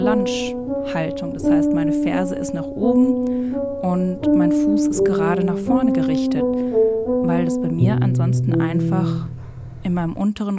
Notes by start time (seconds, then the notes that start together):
0.00 B3
0.66 C#4
1.42 D4
2.10 C#4
2.81 B3
3.51 C#4
4.22 D4
4.95 G3
5.66 C4
6.36 B3
6.71 A3
7.05 B3
7.79 B2
8.48 E3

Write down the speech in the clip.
Lunge-Haltung. Das heißt, meine Ferse ist nach oben und mein Fuß ist gerade nach vorne gerichtet, weil das bei mir ansonsten einfach in meinem unteren